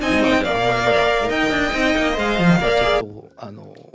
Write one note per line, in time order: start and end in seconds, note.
0.00 0.44 C4
0.00 0.43 D#4
0.00 0.44 D#5
0.00 0.22 G#5
0.24 0.44 G5
0.44 1.29 A#3
0.44 1.71 A#4
0.44 1.28 D5
0.44 1.30 F5
1.28 1.50 D#4
1.28 2.58 D#5
1.28 2.16 G5
1.50 1.71 D4
1.71 1.94 C4
1.71 2.13 D#4
1.96 2.17 A#3
2.13 2.39 G#3
2.13 2.56 C5
2.13 3.01 F5
2.39 2.59 F3
2.59 3.01 A#3
2.59 2.82 A#4
2.59 3.01 D5
2.82 3.01 G#4